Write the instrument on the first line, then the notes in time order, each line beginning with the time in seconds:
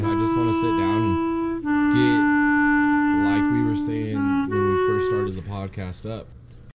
clarinet
0.00 E4
1.61 D4
4.10 C#4
4.47 F#4